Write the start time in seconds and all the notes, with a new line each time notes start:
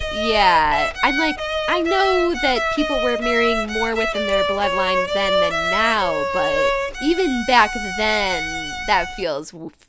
0.00 D#5
0.70 E5
0.94 F#5
1.37 D#5
1.85 E5
2.33 F#5
2.55 E5
2.77 D#5
3.21 E5
3.68 F#5
3.95 E5
4.13 D5
4.61 C#5
5.07 D5
5.50 E5
5.98 C#5
6.94 F#5